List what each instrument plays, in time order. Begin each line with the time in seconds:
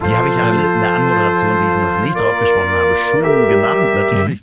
0.00 tuba F3, trombone F4, horn A4, trumpet C5
2.14 tuba A#3, horn A#4, trumpet D5
3.23 tuba A3, trombone G4, trumpet E5
3.46 tuba G3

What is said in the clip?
Die habe ich ja Ähm, alle in der Anmoderation, die ich noch nicht drauf gesprochen habe, schon genannt, natürlich.